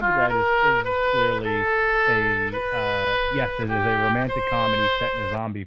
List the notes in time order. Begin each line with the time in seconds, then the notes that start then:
0.00 F4
0.28 A#4
0.84 B4
1.44 A4
2.52 B4
3.68 G4
4.28 C5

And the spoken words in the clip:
of the Dead is is clearly a uh, yes, it is a romantic comedy set in a zombie